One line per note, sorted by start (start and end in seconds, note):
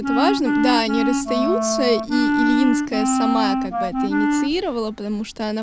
0.00 0.41 C#4
0.41 0.82 D4
0.85 1.24 C#4
1.24 2.06 A3
2.07 2.88 D4
2.88 3.69 C4
3.69 3.89 A#3
3.90 4.08 C4
4.08 4.49 D4